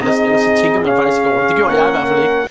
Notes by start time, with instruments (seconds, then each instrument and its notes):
0.00 tuba C4, trombone D#4, horn G#4, trumpet D#5
0.82 tuba C#4, trombone C#4, trumpet F5
1.66 tuba A#3, horn A#4, trumpet F#5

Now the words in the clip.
Ellers, ellers så tænker man faktisk ikke over det. Det gjorde jeg i hvert fald ikke.